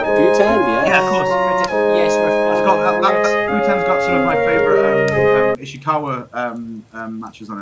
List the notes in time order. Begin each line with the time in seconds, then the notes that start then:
0.00 G#3 D#4 C5 G#5
0.46 C#4 F4 C#5
0.85 F#3 F#4 A#5
1.29 F4
1.67 G#3 D#4 C5 G#5
3.04 G#4 D#5
3.47 C#4 C#5 F5
4.10 C4
4.30 A#3 A#4
4.53 G#3
4.68 G3 D#5
5.12 G#3 G#4 C5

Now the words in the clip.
Bhutan, yes. yeah, of course. Futen, yes, with all That's the got that, weird. that, that, Futen's got some of my favorite um, um, Ishikawa um, um, matches on